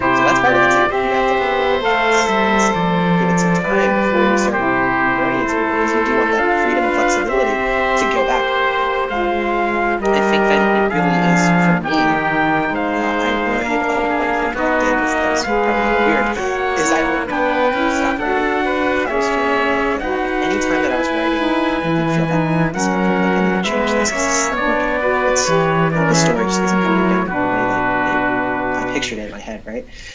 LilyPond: <<
  \new Staff \with { instrumentName = "trumpet" } { \time 4/4 \tempo 4 = 66 c''8 d''8 e''4 f''8 e''8 d''4~ | d''4 c''2 f''4 | e''4 c''4 f''4 dis''4 | f''4 g''4 f''2 |
dis''4 f''4 fis''4 g''4 | fis''4 e''4 fis''4 gis''4~ | gis''4 fis''4 e''4 d''4 | cis''8 d''16 e''16 cis''4 b'2 | }
  \new Staff \with { instrumentName = "oboe" } { \time 4/4 g'4 c''2. | b'4 g'4 a'4. b'8 | c''2. ais'4 | gis'4 g'4 c''4 ais'8 gis'8 |
fis'4 b'4 cis''4 b'4 | a'8 b'8 cis''4 b'2~ | b'4 ais'4 b'8 cis''4 b'8~ | b'8 ais'16 gis'16 ais'4 fis'2 | }
  \new Staff \with { instrumentName = "saxophone" } { \time 4/4 e'8 f'8 g'4 a'2 | g'8 f'8 e'2 f'4 | g'2 f'4 g'4 | d'4 dis'2 d'4 |
dis'4 gis'4 fis'8 e'8 d'8 e'8 | fis'4 gis'4 fis'4 e'8 dis'8 | e'8 dis'8 cis'4 b8 cis'8 d'8 fis'8 | g'8 cis'8 fis'8 e'8 d'2 | }
  \new Staff \with { instrumentName = "cello" } { \time 4/4 c4 c'8 b8 a8 g8 f4 | g4 c4 a4 d'4 | c'4 ais4 gis4 g4 | f4 dis4 gis4 ais4 |
b8 ais8 gis4 ais4 b8 cis'8 | d'4 cis'4 dis'4 e'4 | e4 fis4 gis8 ais8 b4 | e4 fis4 b,2 | }
>>